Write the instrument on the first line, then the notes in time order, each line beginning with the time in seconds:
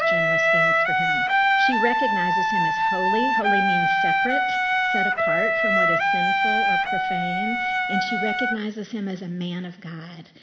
trumpet
0.00 E5
0.85 F#5
1.28 G5
1.71 A5
3.43 G5
4.28 F#5
5.16 E5
5.99 G5
6.85 F#5